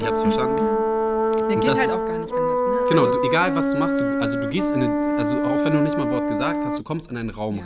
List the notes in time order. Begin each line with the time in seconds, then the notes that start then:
0.00 A3
2.29 B3
3.40 C#4
4.56 D4